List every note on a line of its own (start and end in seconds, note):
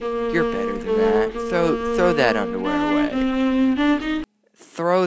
0.00 0.86 A#3
0.86 1.30 A3
1.33 2.64 A#3
2.64 3.09 D4
3.11 3.76 C4
3.76 3.99 D4
4.00 4.22 D#4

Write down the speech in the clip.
You're better than that. Throw throw that underwear away. Throw